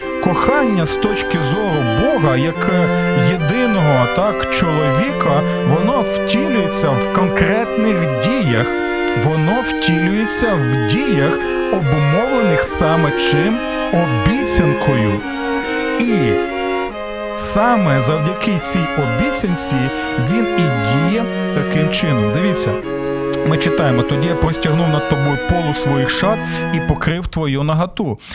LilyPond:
<<
  \new Staff \with { instrumentName = "violin" } { \time 4/4 \tempo 4 = 71 c''4 g''2 f''4 | g''8 f''8 e''4 d''2~ | d''4 dis''4 f''4 g''4 | gis''2 f''4 g''4 |
gis''2 fis''4 f''4 | dis''2 f''4 fis''4 | f''4 dis''2 cis''4~ | cis''4 fis''2 gis''4 | }
  \new Staff \with { instrumentName = "violin" } { \time 4/4 g'2 d''8 c''4. | d''4 c''2 b'4~ | b'4 c''4 ais'2 | gis'2 cis''8 c''8 ais'4 |
dis''8 cis''8 c''4 ais'4 gis'8 ais'8 | c''2 cis''8 c''8 cis''4~ | cis''2 c''4 gis'4~ | gis'4 cis''4 b'2 | }
  \new Staff \with { instrumentName = "viola" } { \time 4/4 e'4 d'4 e'4 a'4 | g'2 a'4 g'4~ | g'2 f'4 dis'4~ | dis'4 f'4 ais'8 gis'8 g'8 f'8 |
dis'4 f'8 dis'8 cis'8 dis'8 f'8 fis'8 | gis'2. cis'8 dis'8 | f'8 cis'8 ais'4 gis'8 fis'8 e'4~ | e'2 dis'4 b4 | }
  \new Staff \with { instrumentName = "cello" } { \time 4/4 c'4 b4 c'4 f4 | b4 c'4 f4 g4~ | g4 c'4 d'4 dis'4 | f'8 dis'8 cis'8 c'8 ais4 dis'8 cis'8 |
c'8 ais8 gis4 ais8 c'8 cis'4 | gis2 cis'4 ais4 | gis4 fis4 gis4 cis4 | cis'8 b8 ais4 b4 e4 | }
>>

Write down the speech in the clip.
кохання з точки зору Бога, як єдиного так, чоловіка, воно втілюється в конкретних діях. Воно втілюється в діях, обумовлених саме чим обіцянкою. І саме завдяки цій обіцянці він і діє таким чином. Дивіться. Ми читаємо, тоді я простягнув над тобою полу своїх шат і покрив твою наготу.